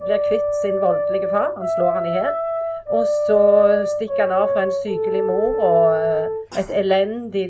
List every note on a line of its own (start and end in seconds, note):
0.00 1.60 D5
1.60 2.82 E5
2.85 4.07 D5
4.07 4.86 C#5
4.86 6.48 A4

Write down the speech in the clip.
blir kvitt sin voldelige far. Han slår han i hjel. Og så stikker han av fra en sykelig mor og eh, et elendig